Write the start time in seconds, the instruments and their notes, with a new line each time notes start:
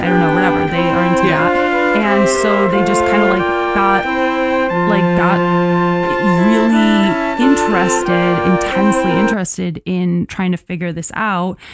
0.00 cello B3, clarinet D4, saxophone G4, trumpet G5
0.70 cello C4, clarinet E4, saxophone C5
1.36 cello D4, clarinet F4, trumpet F5
1.70 saxophone B4
2.02 cello C4, clarinet G4, saxophone C5, trumpet E5
2.35 cello A#3
2.70 cello A3, clarinet F4, trumpet F5
3.37 cello A#3, saxophone D5, trumpet G5
4.02 cello C4, clarinet E4, saxophone C5
4.69 cello F3, clarinet F4, trumpet A5
6.06 cello F4
6.37 cello E4
6.68 cello D4, clarinet E4, saxophone E5
7.06 cello C#4
7.36 cello D4, clarinet F4, saxophone A4
7.71 cello C4
8.02 cello A#3, saxophone D5, trumpet G5
8.70 cello C4, clarinet E4, saxophone C5
9.04 saxophone A#4